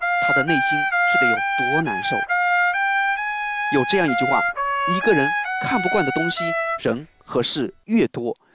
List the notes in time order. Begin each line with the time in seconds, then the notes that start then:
0.00 F5
0.47 G5
0.91 F5
1.36 G5
1.85 G#5
2.03 G5
2.28 F5
2.73 G5
3.16 G#5
4.07 F5
4.56 C#5
5.00 G#5
5.44 F#5
6.36 E5